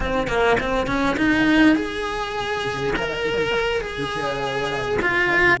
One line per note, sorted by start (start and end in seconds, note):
0.00 0.27 C4
0.27 0.57 A#3
0.60 0.86 C4
0.86 1.16 C#4
1.17 1.75 D#4
1.75 2.93 G#4
2.96 3.80 A#4
3.80 4.98 G#4
5.02 5.57 F4